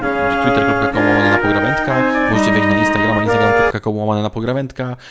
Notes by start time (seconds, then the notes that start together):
0.00 C#3 C#4 G#4 F5
0.92 D4 F4 A#4 G#5
1.40 D#4 G5
1.88 C4 C5 G#5
2.13 D5
2.31 G3 D#5 A#5
2.83 G#3
3.23 A#3 A#4 D5 F5
3.49 G#4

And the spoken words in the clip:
gdzie twitter.com łamane na pograwędka. Możecie wejść na Instagrama, instagram.com łamane na pograwędka.